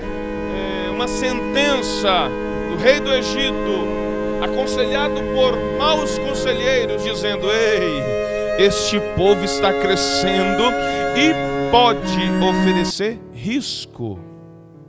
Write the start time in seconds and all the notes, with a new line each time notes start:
0.00 G#3 D#4 B4 G#5
2.78 C5
7.40 G#4 D#5
9.23 C#4 C#5 F5
11.09 C#3
11.99 F#3 D#4 A#5